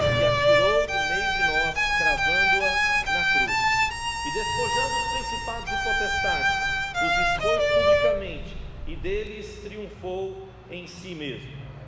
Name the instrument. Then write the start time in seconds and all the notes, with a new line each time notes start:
violin
0.00 D5
0.88 G5
1.75 G#5
2.17 G5
2.60 G#5
3.05 G5
3.47 A5
3.90 A#5
5.66 G5
6.93 F5
7.40 D#5
7.59 D5